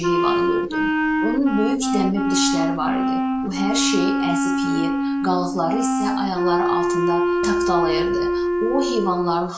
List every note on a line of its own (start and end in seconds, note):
0.00 0.68 F4
0.68 1.38 D#4
1.41 1.77 C#4
1.77 2.11 C4
2.11 2.79 C#4
2.79 3.49 C4
3.51 5.62 C#4
5.62 6.32 C4
6.32 9.49 F4